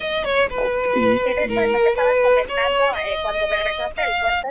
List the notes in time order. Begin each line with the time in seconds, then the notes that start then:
0.00 D#5
0.24 C#5
0.49 B4
1.48 A#4
1.95 B4
2.48 C#5
2.93 D#5
3.97 F5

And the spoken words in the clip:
Ok, Y, Y de hecho, y- eso que estabas comentando eh, cuando regresaste del corte